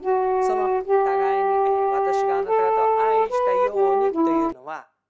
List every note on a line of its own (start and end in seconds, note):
0.00 0.82 F#4
0.84 2.45 G4
2.45 3.27 A4
3.29 3.70 B4
3.71 4.11 G4
4.11 4.52 E4